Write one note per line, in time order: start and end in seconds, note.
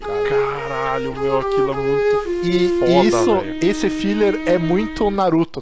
0.02 0.56 G#4
0.56 1.13 A#4
1.16 1.41 G#4
1.41 1.69 G4
1.73 2.25 G#4
2.25 3.39 F4
3.41 5.12 D#4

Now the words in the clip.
cara. Caralho, meu, aquilo é muito E foda, isso, velho. esse filler é muito Naruto,